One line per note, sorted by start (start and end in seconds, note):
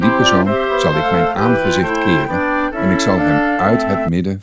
0.00 0.45 C3
0.00 0.22 E4
0.00 0.44 G4
0.00 0.20 C5
0.20 0.45 F4
0.20 0.43 D5
0.45 0.68 C4
0.45 0.92 G4
0.45 1.36 C5
0.45 0.91 E5
0.69 0.91 B3
0.91 1.36 A3
0.91 1.36 A4
0.91 1.36 F5
1.36 1.80 E3
1.36 1.58 G4
1.36 1.82 B4
1.36 2.72 G5
1.61 1.84 F4
1.80 2.25 A3
1.80 2.29 E4
1.80 2.27 C5
2.25 2.71 B3
2.25 2.72 D4
2.25 2.70 D5
2.70 3.14 C#4
2.70 3.18 E4
2.70 4.07 A4
2.70 3.17 E5
3.14 3.60 D4
3.14 3.63 D4
3.14 3.63 F5
3.63 4.09 A3
3.63 4.08 C4
3.63 4.09 E5